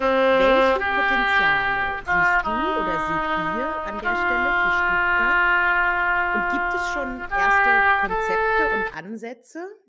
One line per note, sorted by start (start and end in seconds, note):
0.00 0.79 C4
0.79 2.01 G4
2.06 2.43 F4
2.43 4.03 D#4
4.03 7.27 F4
7.30 8.08 G4
8.08 8.89 A4